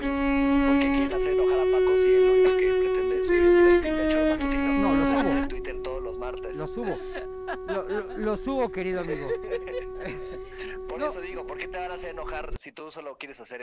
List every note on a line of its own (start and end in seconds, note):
0.00 1.09 C#4
1.10 3.27 F#4
3.27 3.82 F4
3.83 4.38 D#4
4.38 5.46 C#4
5.46 12.56 F#4